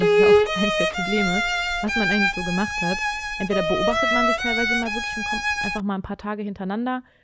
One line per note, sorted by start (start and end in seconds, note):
0.00 0.45 G#4
0.45 0.92 D#5
0.93 1.86 F5
1.88 2.33 G5
2.33 3.49 G#5
3.49 3.93 D#5
3.93 4.38 E5
4.38 4.84 F#5
4.85 5.78 G#5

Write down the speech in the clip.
Das ist ja auch eins der Probleme, was man eigentlich so gemacht hat. Entweder beobachtet man sich teilweise mal wirklich und kommt einfach mal ein paar Tage hintereinander,